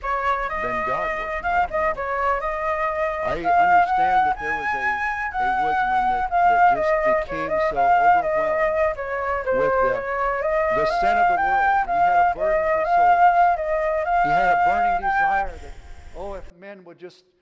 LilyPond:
\new Staff \with { instrumentName = "flute" } { \time 4/4 \tempo 4 = 124 cis''4 dis''2 f''8 dis''8 | cis''4 dis''2 f''4 | fis''4 gis''2 fis''4~ | fis''4 f''4 dis''4 cis''8 dis''8 |
f''4 dis''4. cis''4 c''8~ | c''8 cis''4 dis''4 f''4 g''8~ | g''8 f''4 dis''4 f''4. | dis''4 f''2 g''4 | }